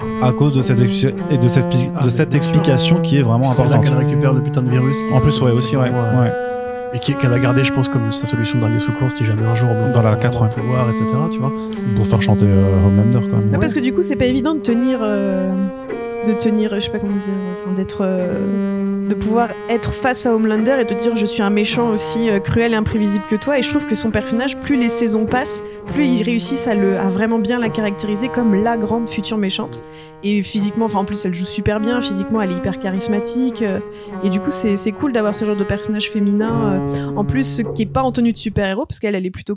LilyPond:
\new Staff \with { instrumentName = "double bass" } { \time 4/4 \tempo 4 = 51 a8 g8 f4 e4 d4 | a4 b4 cis'4 d'4 | b4 a4 g2~ | g8 c'4 ais4 gis4 g8~ |
g8 gis4 ais4 dis4 dis'8 | d'8 c'8 ais8 gis8 f8 ais4 dis8~ | dis2 gis4 cis'8 c'8 | ais8 gis8 fis4 gis4 cis4 | }